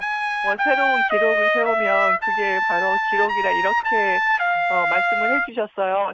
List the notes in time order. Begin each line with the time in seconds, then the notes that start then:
0.00 G#5
0.58 G5
1.10 D#5
1.64 E5
2.21 A5
3.28 A#5
3.84 A5
4.39 F5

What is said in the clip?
음. 뭐 새로운 기록을 세우면 그게 바로 기록이라 이렇게 어, 말씀을 해주셨어요.